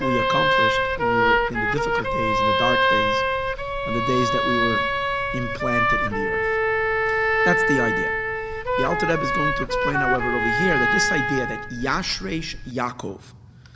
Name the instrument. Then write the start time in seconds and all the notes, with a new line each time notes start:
oboe
0.00 C5
0.99 A#4
1.53 G#4
1.76 A#4
2.03 C5
3.57 C#5
5.58 D5
6.11 A4
8.65 B4
8.88 G#4
9.13 C#5
9.68 B4
9.92 F#4
10.18 G#4